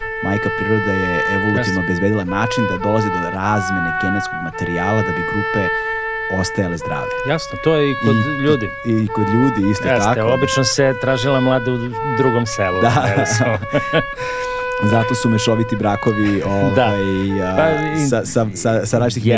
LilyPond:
\new Staff \with { instrumentName = "oboe" } { \time 4/4 \tempo 4 = 106 a'1 | b'4 a'4 fis'2 | a'1 | b'4 cis''2. |
a'4 b'4 c''4 b'4~ | b'4 a'4 cis''4 gis'4 | cis''4 b'2. | cis''4 b'4. a'8 gis'4 | }